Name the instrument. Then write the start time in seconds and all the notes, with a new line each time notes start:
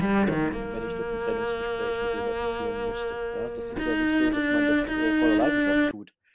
cello
0.00 G3
0.28 D#3
0.52 A#3
3.78 D#4
4.32 D4
4.87 D#4
5.41 D4